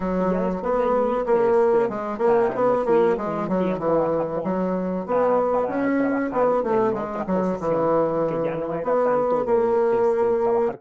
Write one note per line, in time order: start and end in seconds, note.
0.00 0.62 F#3
0.62 1.25 B3
1.26 1.89 A#3
1.89 2.18 G#3
2.18 2.49 A#3
2.55 2.84 B3
2.84 3.16 A#3
3.17 3.48 G#3
3.48 3.79 F#3
3.79 4.42 E3
4.44 5.06 F#3
5.06 5.68 B3
5.68 6.31 C#4
6.32 6.63 B3
6.63 6.93 A3
6.93 7.25 G#3
7.26 7.58 F#3
7.59 8.82 E3
8.82 9.45 B3
9.45 10.72 A#3